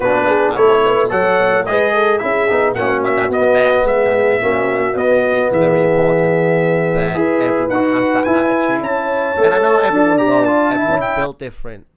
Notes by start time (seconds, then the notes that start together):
0.00 B3 D4 F#4 B4
0.27 G#4
0.55 A3 E4 A4 C#5
0.85 B4
1.09 F#3 A4 C#5 F#5
1.65 G#3 G#4 B4 D#5
1.93 A4
2.18 C#4 E4 G#4 E5
2.48 B3 D#4
2.74 A#3 C#4 F#4 F#5
3.04 E5
3.29 B3 D#5
3.84 G#3 G#4 E5
4.40 A#3 C#4 F#4
4.93 B3 D#5
5.51 E3 G#4 E5
7.14 E4 G#4 B4
7.69 D#4 F#4 F#5
8.24 E4 G#5
8.80 C#4 C#5 A5
9.36 A3 A4
9.89 D4 D5
10.18 G4 A#5
10.44 F4 A5
10.73 E4 E5
10.88 C#4
11.01 G5